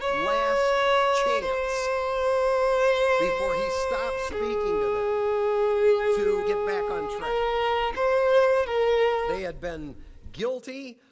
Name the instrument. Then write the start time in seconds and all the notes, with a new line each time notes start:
violin
0.00 C#5
1.41 C5
4.32 G#4
7.21 A#4
7.96 C5
8.65 A#4